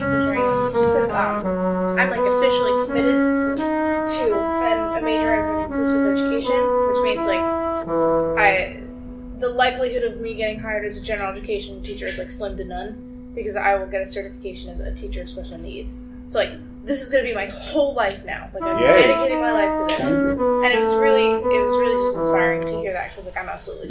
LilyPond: \new Staff \with { instrumentName = "bassoon" } { \time 4/4 \tempo 4 = 84 cis'8 b8 ais8 gis8 fis4 b4 | cis'4 dis'4 e'4 dis'4 | cis'4 b4 e'4 e4 | b1~ |
b1~ | b1~ | b2 e'4 dis'4 | cis'8 b8 a4 b4 e4 | }